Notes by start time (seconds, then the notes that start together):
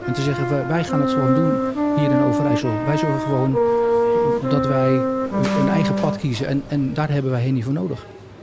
0.00 F4
0.87 C4
1.74 D4
2.61 D#4
3.52 A#3
4.41 C4
5.30 G3